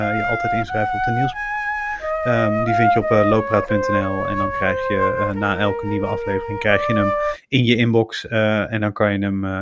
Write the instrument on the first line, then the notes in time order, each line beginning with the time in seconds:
flute
0.00 F5
0.66 F#5
1.32 G#5
1.99 D#5
2.66 F5
3.00 D#5
3.33 C#5
3.68 C5
4.01 C#5
4.65 C5
5.34 A#4
6.67 D5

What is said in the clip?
je altijd inschrijven op de nieuwsbrief. Um, die vind je op uh, looppraat.nl en dan krijg je na elke nieuwe aflevering krijg je hem in je inbox en dan kan je hem